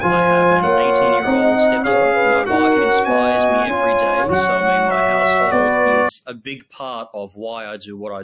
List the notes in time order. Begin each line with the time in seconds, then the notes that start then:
0.00 F3 F4 C5 G#5
0.60 A#3 C#5 F#5
1.24 C4 D#4 D#5
1.82 C#4 G#4 C#5 F5
2.13 B4
2.45 D#4 F#4 A#4 F#5
2.76 C#4
3.04 B3 D#5 G#5
3.66 C#4 F4 C#5
4.28 F#3 F#4 F#5
4.90 E5
5.51 B3 B4 D5